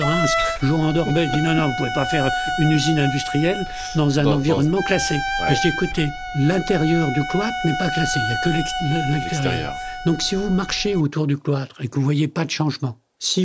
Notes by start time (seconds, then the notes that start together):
0.00 E5
0.59 F#5
4.74 G5
5.96 F#5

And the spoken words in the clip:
Reims, Jean d'Orbay dit non, non, vous pouvez pas faire une usine industrielle dans un environnement classé. Ouais. J'ai écouté, l'intérieur du cloître n'est pas classé, il y a que l'extérieur. Donc si vous marchez autour du cloître et que vous voyez pas de changement, si